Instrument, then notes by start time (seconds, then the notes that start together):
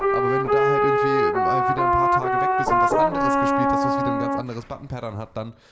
trombone
0.00 G4
0.47 G#4
1.34 F#4
1.77 F4
2.23 F#4
2.69 F4
2.93 D#4
3.11 C#4